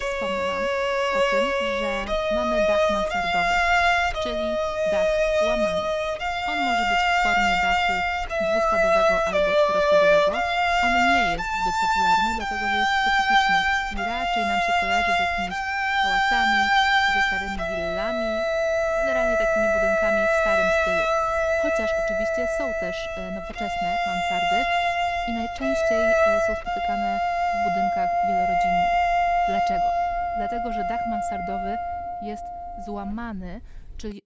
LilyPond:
\new Staff \with { instrumentName = "violin" } { \time 4/4 \tempo 4 = 58 cis''2 dis''4 f''4 | dis''2 f''2 | e''4 d''4 f''4 a''4 | g''4. f''4. g''4~ |
g''4 e''2.~ | e''2~ e''8. f''4~ f''16~ | f''8. e''4 f''2~ f''16~ | f''1 | }